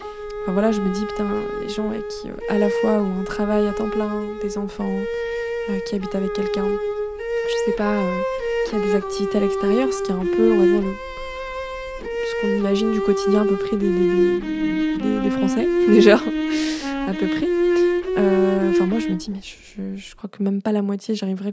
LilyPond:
\new Staff \with { instrumentName = "viola" } { \time 4/4 \tempo 4 = 100 gis'1 | ais'4 gis'2. | ais'2 gis'2 | ais'4 c''4 ais'8 gis'8 g'4~ |
g'4 f'4 c''2 | ais'4 g'2 f'4 | dis'4 c'4 f'4 dis'4 | cis'8 dis'8 f'4 fis'4 f'8 dis'8 | }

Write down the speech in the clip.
Enfin voilà, je me dis, putain, les gens qui, euh, à la fois, ont un travail à temps plein, des enfants, euh, qui habitent avec quelqu'un, je sais pas, euh, qui a des activités à l'extérieur, ce qui est un peu, on va dire, le, ce qu'on imagine du quotidien à peu près des, des, des, des, Français, déjà, à peu près. Enfin, moi, je me dis, mais je, je, crois que même pas la moitié, j'arriverai,